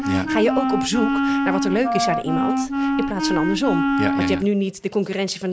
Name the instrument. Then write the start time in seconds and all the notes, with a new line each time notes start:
clarinet
0.00 C#4
0.23 D#4
0.43 C4
0.90 C#4
1.81 A#3
2.23 C4
2.67 C#4
3.14 D#4
3.58 C#4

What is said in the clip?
Ja. Ga je ook op zoek naar wat er leuk is aan iemand. In plaats van andersom. Ja, Want je hebt nu niet de concurrentie van.